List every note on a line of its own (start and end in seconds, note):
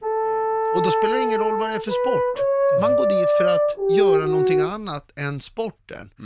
0.01 1.87 A4
1.87 2.34 B4
2.36 2.81 C#5
2.81 3.75 D5
3.77 4.21 G4
4.21 4.68 F#4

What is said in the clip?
eh, och då spelar det ingen roll vad det är för sport. Man går dit för att göra någonting annat än sporten.